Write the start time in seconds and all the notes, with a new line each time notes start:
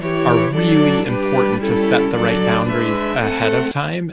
0.00 E3 E4 G4 C#5
0.51 F#3 D4 A4 D5
1.05 G3 G4 B4
1.60 C#4 E4 A4
2.12 F#3 D4 A4 D5
2.63 B4 E5
2.70 G#3
3.18 A3 C4 A4 F#5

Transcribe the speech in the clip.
are really important to set the right boundaries ahead of time.